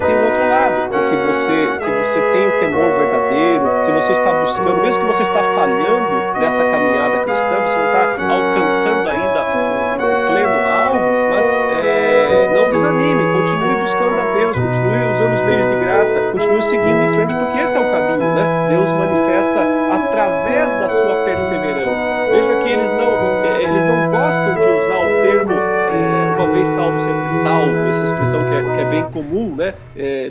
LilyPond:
<<
  \new Staff \with { instrumentName = "trumpet" } { \time 4/4 \tempo 4 = 66 b'4 fis''4 e''2 | dis''4 cis''2 dis''4 | f''4 fis''4 gis''4 fis''8 e''8 | dis''4 e''8 dis''8 cis''2 |
b'2 e''4 fis''4 | gis''2. fis''4~ | fis''2 gis''8 fis''8 e''4 | d''8 cis''8 b'2. | }
  \new Staff \with { instrumentName = "horn" } { \time 4/4 fis'2 b'4 cis''4~ | cis''8 b'8 ais'2 b'4~ | b'4 ais'4 cis''2 | b'2. ais'4 |
fis'2 gis'4 b'4~ | b'2 cis''2 | b'2. cis''8 b'8 | a'2 gis'4 fis'4 | }
  \new Staff \with { instrumentName = "trombone" } { \time 4/4 dis'4 cis'4 gis'4 fis'4~ | fis'1 | gis'4 cis'4 e'4 fis'4~ | fis'4 b4 gis'4 fis'8 e'8 |
dis'2 e'4. dis'8 | e'1 | dis'8 cis'8 dis'4 e'2 | fis'2~ fis'8 e'4 dis'8 | }
  \new Staff \with { instrumentName = "tuba" } { \time 4/4 b4 ais4 gis4 ais4 | b4 fis2 b4 | gis4 fis4 cis'8 b8 ais4 | b8 ais8 gis8 fis8 e4 fis4 |
b,4 b8 a8 gis8 e8 b4 | e4 e'8 dis'8 cis'8 b8 a8 fis8 | b8 a8 gis8 fis8 e4 a8 gis8 | fis8 e8 dis4 e4 b,4 | }
>>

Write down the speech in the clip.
tem o outro lado, porque você, se você tem o temor verdadeiro, se você está buscando, mesmo que você está falhando nessa caminhada cristã, você não está alcançando ainda o, o, pleno alvo, mas é, não desanime, continue buscando a Deus, continue usando os meios de graça, continue seguindo em frente, porque esse é o caminho, né? Deus manifesta através da sua perseverança. Veja que eles não, eles não gostam de usar o termo é, uma vez salvo, sempre salvo, essa expressão que é, que é bem comum, né? É,